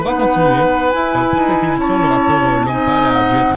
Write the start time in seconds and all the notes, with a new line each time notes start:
0.00 B3 D#4 B4 F#5
0.90 E4 G#5
1.35 D#4
1.77 C#4 C#5 A5
2.66 D#4 D#5 G#5
2.72 C4
3.12 F#5